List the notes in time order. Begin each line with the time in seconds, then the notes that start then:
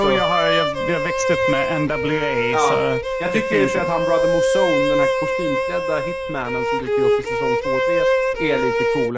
0.00 D5
0.74 C5
1.89 A#4
3.02 C5
6.45 A#4
6.86 G#4
7.24 A#4
7.62 C5
8.34 A#4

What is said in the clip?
jo, jag har, jag, jag växt upp med NWA. Så Ja. Jag det tycker sig att han Brother Mosone, den här kostymklädda hitmanen som dyker upp i säsong 2 och 3, är lite cool.